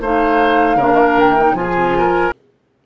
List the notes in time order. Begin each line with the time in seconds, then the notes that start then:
0.00 A3 D#4 C5 F5
0.76 A#3 D4 A#4
1.19 G5
1.39 D#4
1.53 F3 F4 G#5
1.61 G#4
1.97 A#4